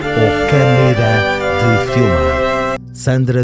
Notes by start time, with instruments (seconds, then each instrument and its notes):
0.00 cello D4, viola A4, violin D5 F5
0.47 cello C4
0.93 cello B3, viola G4, violin G5
1.40 violin F5
1.87 cello C4, violin C5 E5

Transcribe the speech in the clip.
ou câmera de filmar? Sandra